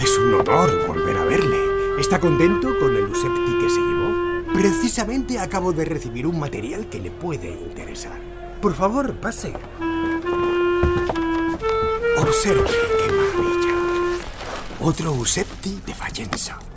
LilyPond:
\new Staff \with { instrumentName = "clarinet" } { \time 4/4 \tempo 4 = 135 g'4 a'4 g'2~ | g'4 f'4 g'4 f'4~ | f'2 e'4 f'4~ | f'1~ |
f'1~ | f'2 e'4 f'4~ | f'4 e'4 a'4 ais'8 a'8 | g'8 ais'8 a'8 g'8 f'2 | }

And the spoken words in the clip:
Es un honor volver a verle. ¿Está contento con el Usepti que se llevó? Precisamente acabo de recibir un material que le puede interesar. Por favor, pase. Observe qué maravilla. Otro Usepti de Fallenza.